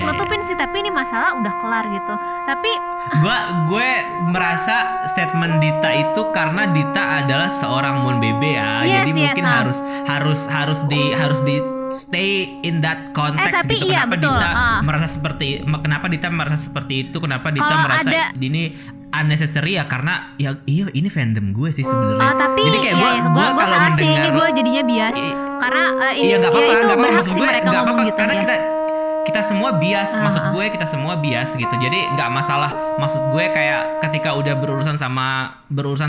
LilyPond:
\new Staff \with { instrumentName = "trombone" } { \time 4/4 \tempo 4 = 55 f'1 | fis'4 dis'4 cis'2~ | cis'2 c'4 cis'4~ | cis'1~ |
cis'1 | c'4 f'4 dis'4 cis'8 c'8 | ais4 dis'2.~ | dis'4 f'4 dis'2 | }